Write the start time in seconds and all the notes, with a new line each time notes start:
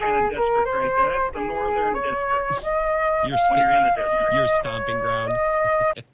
0.00 G#4
0.36 A#4
0.65 C5
1.34 G#4
1.94 C#5
2.62 D#5
3.31 F5
3.96 D#5
4.63 C#5
5.27 D#5